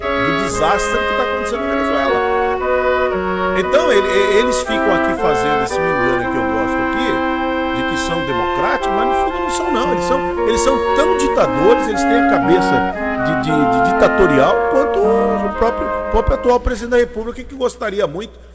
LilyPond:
<<
  \new Staff \with { instrumentName = "flute" } { \time 4/4 \tempo 4 = 116 e''4 dis''2 e''4 | fis''4 dis''4 cis''4 dis''4~ | dis''4 e''4 fis''4 g''4~ | g''1 |
a''4 g''4 a''2 | ais''2 gis''4 f''4 | fis''4 dis''4 f''4 dis''4 | cis''4 dis''4 c''2 | }
  \new Staff \with { instrumentName = "oboe" } { \time 4/4 cis''4 c''2 cis''4~ | cis''4 b'4 ais'4 b'4~ | b'4 g'4 c''4 d''4 | c''1~ |
c''1 | cis''2 c''4 gis'4 | ais'4 gis'8 fis'8 f'2~ | f'4 dis'2. | }
  \new Staff \with { instrumentName = "clarinet" } { \time 4/4 gis'1 | fis'1~ | fis'4 e'4 a'4 g'8 f'8 | e'1 |
f'4 g'4 f'2~ | f'4 fis'4 dis'4 cis'4~ | cis'4 c'2. | ais2 gis2 | }
  \new Staff \with { instrumentName = "bassoon" } { \time 4/4 cis'4 gis2 cis'4 | ais4 b4 fis4 b4~ | b4 c'4 a4 b4 | c'1 |
f'4 e'4 f'4 f4 | ais2 c'4 cis'4 | fis4 gis4 a2 | ais4 g4 gis2 | }
>>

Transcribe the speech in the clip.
do desastre que está acontecendo na Venezuela. Então, ele, eles ficam aqui fazendo esse me engana que eu gosto aqui, de que são democráticos, mas no fundo não são, não. Eles são, eles são tão ditadores, eles têm a cabeça de, de, de ditatorial quanto o próprio, próprio atual presidente da República, que gostaria muito